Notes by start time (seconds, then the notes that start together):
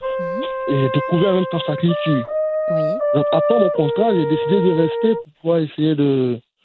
0.01 C5
1.88 D5
2.27 D#5
3.00 D5
3.74 A#4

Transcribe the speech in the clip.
Mhm. et j'ai découvert en même temps sa culture. Oui. Donc après mon contrat, j'ai décidé de rester pour pouvoir essayer de,